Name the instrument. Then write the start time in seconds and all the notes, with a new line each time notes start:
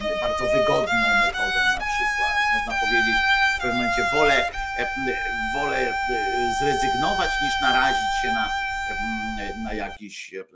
violin
0.00 D#5
0.86 F5
1.33 F#5
1.79 G#5
2.69 G5
3.59 F5
4.52 G5